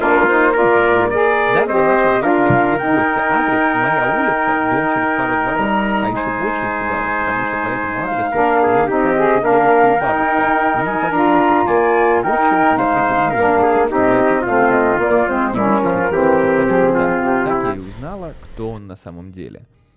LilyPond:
<<
  \new Staff \with { instrumentName = "flute" } { \time 4/4 \tempo 4 = 108 ais'8 c''8 d''4 ais'4 dis''4 | f''4 g''2.~ | g''2 ais''4 gis''4~ | gis''2~ gis''8 f''4. |
dis''4 f''4 g''4. gis''8 | ais''4 gis''4 g''4 f''4~ | f''4 dis''4 f''8 dis''8 d''8 c''8 | ais'2 gis'4 g'4 | }
  \new Staff \with { instrumentName = "trumpet" } { \time 4/4 f'4 ais'4 d''4 c''4 | ais'1~ | ais'2. c''4~ | c''2. ais'8 gis'8 |
g'4 ais'2.~ | ais'4 d''4 ais'4 c''4 | ais'8 gis'8 g'4 f'2 | e'8 f'8 g'4. f'4 e'8 | }
  \new Staff \with { instrumentName = "saxophone" } { \time 4/4 d'8 dis'8 f'4 gis'4 g'4 | f'4 dis'2.~ | dis'1~ | dis'2. d'4 |
dis'8 gis'8 d'4 dis'2 | f'2 dis'2 | d'4 dis'4 c'4 ais8 c'8 | cis'4 c'2. | }
  \new Staff \with { instrumentName = "bassoon" } { \time 4/4 ais2. c'4 | d'4 dis'2.~ | dis'2 g4 gis4~ | gis2. ais4 |
c'4 ais4 dis'2 | d'4 ais4 dis'4 gis4 | ais4 c'4 a4 ais8 gis8 | g8 f8 e4 f4 c4 | }
>>